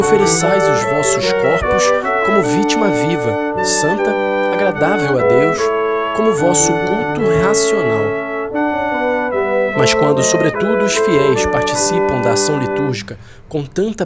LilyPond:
<<
  \new Staff \with { instrumentName = "trumpet" } { \time 4/4 \tempo 4 = 148 fis''2 e''4 fis''8 e''8 | d''4 e''4 fis''2~ | fis''8. a''4 g''2 fis''16~ | fis''8. e''4 cis''2 fis''16~ |
fis''4.~ fis''16 e''2~ e''16~ | e''4 fis''2 e''4~ | e''4 dis''4 b'4 c''4 | d''4 b'2. | }
  \new Staff \with { instrumentName = "horn" } { \time 4/4 a'4 d''4 cis''2 | b'4 a'2.~ | a'4.~ a'16 b'2 a'16~ | a'8. b'4 a'2~ a'16~ |
a'1~ | a'2 b'2 | c''2 b'4 a'4~ | a'4 g'2. | }
  \new Staff \with { instrumentName = "trombone" } { \time 4/4 fis'8 g'8 a'2 ais'4 | fis'8 g'8 fis'8 e'8 d'2~ | d'1~ | d'16 cis'8 b4 e'2 d'16~ |
d'4.~ d'16 cis'2~ cis'16~ | cis'4 d'2 b4 | a2 e'2 | d'1 | }
  \new Staff \with { instrumentName = "tuba" } { \time 4/4 d8 e8 fis8 g8 a8 g8 fis4 | b4 cis'4 d'2~ | d'8. fis4 g2 d'16~ | d'8. gis4 a2 d16~ |
d16 e8 fis8 d8 a2~ a16~ | a4 d'8 cis'8 b4 g4 | a4 fis4 gis4 a8 g8 | fis4 g2. | }
>>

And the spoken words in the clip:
ofereçais os vossos corpos como vítima viva, santa agradável a Deus, como vosso culto racional. Mas quando, sobretudo, os fiéis participam da ação litúrgica com tanta